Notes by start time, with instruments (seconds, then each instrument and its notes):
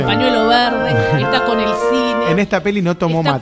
0.00 trombone D4, bassoon D4, clarinet A4 F5
0.60 bassoon C4, trombone D#4, clarinet C5 G5
0.88 bassoon A#3
1.19 bassoon A3, trombone F4, clarinet F5
1.49 clarinet D#5
1.78 bassoon A#3, clarinet A#4 D5